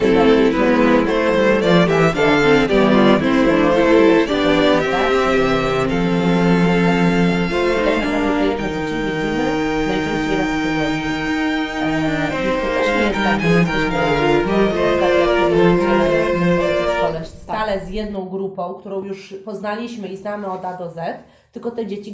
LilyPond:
<<
  \new Staff \with { instrumentName = "violin" } { \time 4/4 \tempo 4 = 112 a'4 b'4 c''4 d''8 e''8 | f''4 d''4 c''2 | d''4 e''2 f''4~ | f''1 |
g''1~ | g''1 | f''8 g''8 gis''8 g''8 f''4 dis''4 | d''4 c''2 d''4 | }
  \new Staff \with { instrumentName = "violin" } { \time 4/4 e'2. f'8 g'8 | a'4 g'8 f'8 e'4 a'4 | g'2. a'4~ | a'2 c''4 ais'4~ |
ais'1~ | ais'2. c''4~ | c''8 ais'8 gis'8 ais'2 c''8~ | c''8 ais'8 a'8 ais'8 c''4. ais'8 | }
  \new Staff \with { instrumentName = "viola" } { \time 4/4 c'4 b4 a2 | d'8 c'8 b4 c'8 d'8 e'4 | d'4 c'2.~ | c'2 f'8 dis'8 d'4 |
dis'1~ | dis'1~ | dis'2 gis'8 f'8 g'8 f'8~ | f'1 | }
  \new Staff \with { instrumentName = "cello" } { \time 4/4 a4 gis4 a8 g8 f8 e8 | d4 g4 a2 | b4 c'4 c4 f4~ | f2 a4 ais4 |
dis1~ | dis4 dis'4. d'8 c'8 ais8 | gis8 g8 f8 dis8 d4 g8 a8 | ais4 f8 g8 a8 f8 ais4 | }
>>